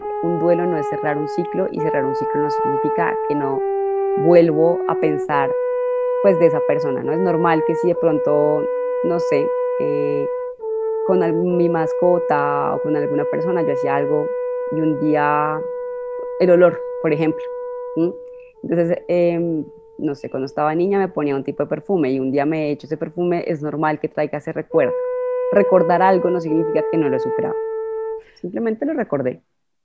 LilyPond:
\new Staff \with { instrumentName = "horn" } { \time 4/4 \tempo 4 = 68 gis'2 a'2 | g'4 fis'4 b'2 | ais'4 b'2. | a'4 b'2.~ |
b'1~ | b'4 a'2.~ | a'1 | b'2 a'2 | }